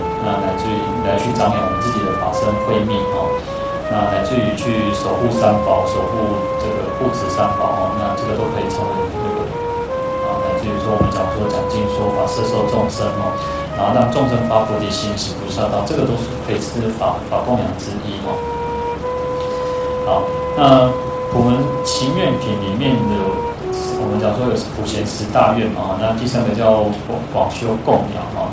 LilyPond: \new Staff \with { instrumentName = "saxophone" } { \time 4/4 \tempo 4 = 79 a'2 d''4 c''8. b'16~ | b'8 cis''8 dis''4 cis''4 c''4~ | c''4 cis''2 ais'4 | gis'8 ais'8 c''4 cis''4 b'4~ |
b'4 cis''4 dis''2 | b'1 | ais'4 b'2.~ | b'2 ais'4 fis'4 | }